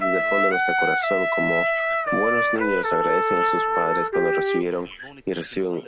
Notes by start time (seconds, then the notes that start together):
0.00 E5
0.51 F#5
1.03 E5
2.05 D5
2.59 B4
2.83 A4
4.12 G4